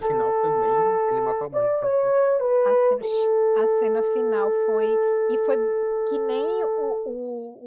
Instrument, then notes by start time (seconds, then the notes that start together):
horn
0.01 A4
1.52 D5
1.82 C#5
2.40 B4
3.01 A4